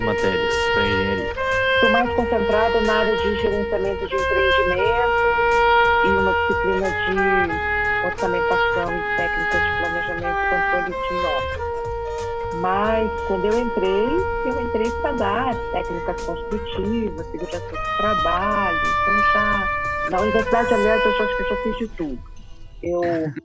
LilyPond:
\new Staff \with { instrumentName = "oboe" } { \time 4/4 \tempo 4 = 88 ais'2 c''4 ais'4~ | ais'2 c''4 ais'4~ | ais'2 gis'8 g'8 gis'4 | ais'4 gis'2 g'4 |
c''4 ais'2.~ | ais'1~ | ais'2 dis''4 d''4~ | d''4. c''8 b'2 | }